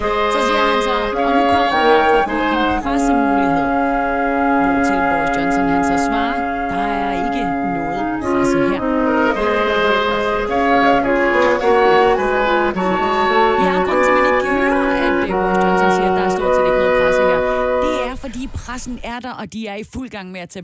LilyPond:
<<
  \new Staff \with { instrumentName = "flute" } { \time 4/4 \tempo 4 = 106 dis''2 f''4 g''4 | gis''8 fis''8 f''2.~ | f''1~ | f''2~ f''8 dis''8 cis''8 dis''8~ |
dis''2~ dis''8 f''4 cis''8~ | cis''8 fis''4 gis''4 a''4.~ | a''8 gis''2~ gis''8 fis''4~ | fis''4 dis''2. | }
  \new Staff \with { instrumentName = "oboe" } { \time 4/4 c''2 cis''2 | c''4 gis'2.~ | gis'1~ | gis'1 |
ais'8 c''2 cis''4 gis'8~ | gis'8 cis''4 b'4 cis''4.~ | cis''8 d''4 cis''8 b'4 ais'4~ | ais'4 b'2. | }
  \new Staff \with { instrumentName = "clarinet" } { \time 4/4 gis'2. ais'4 | dis'4 cis'2.~ | cis'1~ | cis'2 dis'8 f'4 dis'8~ |
dis'8 gis'2. f'8~ | f'8 fis'4. f'8 fis'4.~ | fis'2~ fis'8 f'8 fis'4~ | fis'1 | }
  \new Staff \with { instrumentName = "bassoon" } { \time 4/4 gis2 cis'4 dis4 | gis4 cis2.~ | cis1~ | cis2~ cis8 cis'4 c'8~ |
c'8 gis2 cis'4. | b8 ais4 gis4 fis8 gis8 a8 | fis8 b4 cis'4. fis4~ | fis4 b2. | }
>>